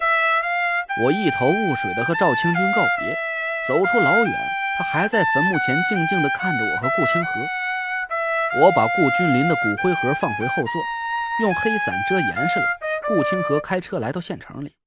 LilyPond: \new Staff \with { instrumentName = "trumpet" } { \time 4/4 \tempo 4 = 141 e''4 f''4 g''2~ | g''4 a''4 f''4 e''4~ | e''4 f''4 g''2 | a''4 fis''4 g''4 fis''4 |
e''4 fis''2 e''4 | f''2. g''4 | gis''8 g''8 ais''2 gis''4 | g''4 f''4 dis''8 d''4. | }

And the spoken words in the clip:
我一头雾水的和赵清军告别，走出老远，他还在坟墓前静静的看着我和顾清河。我把顾君临的骨灰盒放回后座，用黑伞遮严实了。顾清河开车来到县城里，